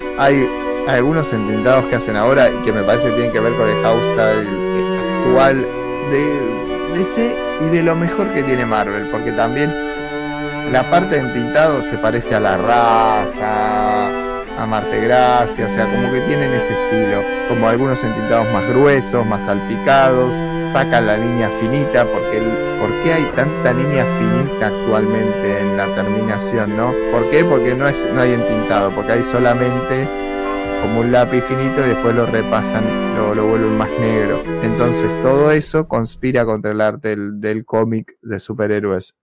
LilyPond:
<<
  \new Staff \with { instrumentName = "violin" } { \time 4/4 \tempo 4 = 54 b'4 cis''4 d''4 cis''8 d''16 e''16 | cis''4 b'4 d''4 e''4 | fis''2. d''4 | e''4 fis''4 g''2 |
fis''4 g''2. | f''4 e''4 d''2 | c''4 d''4 e''4 f''4 | e''4 d''4 c''4 b'4 | }
  \new Staff \with { instrumentName = "violin" } { \time 4/4 fis'2~ fis'8 d''8 b'4 | ais'4 fis'2 a'4~ | a'2. fis'4 | g'4 a'4 b'2 |
c''4 b'2 c''4~ | c''8 b'8 c''4 b'2 | a'4 g'2.~ | g'4. f'8 e'8 fis'8 gis'4 | }
  \new Staff \with { instrumentName = "viola" } { \time 4/4 d'4 cis'4 b8 d'8 g'4 | fis'8 e'8 d'2 cis'4 | d'2. a4 | b4 c'4 d'2~ |
d'2 e'2 | f'4 g'2. | e'8 f'8 e'8 d'8 c'4 d'4 | c'4 b4 c'8 d'8 e'4 | }
  \new Staff \with { instrumentName = "cello" } { \time 4/4 b4 ais4 b4 e4 | fis4 b,4 b4 a4 | d'4 d4 d'4 c'4 | b4 a4 g8 a8 b8 c'8 |
d'4 g4 e4 a4 | d4 e8 f8 g2 | a4 b4 c'4 b4 | c'4 g4 a4 e4 | }
>>